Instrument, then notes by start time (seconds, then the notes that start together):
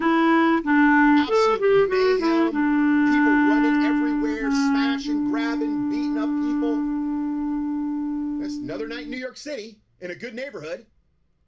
clarinet
0.00 E4
0.63 D4
1.27 A4
1.59 G4
1.88 F#4
2.18 E4
2.51 D4
4.38 C#4
5.00 D4